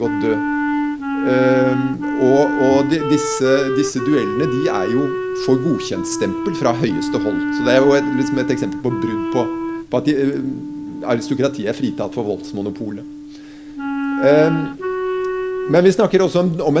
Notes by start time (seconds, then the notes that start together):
0.00 D4
0.97 C#4
1.98 D4
2.96 A4
3.42 G4
3.96 F#4
5.91 E4
6.85 D4
8.86 E4
9.84 D4
13.75 C#4
14.79 F#4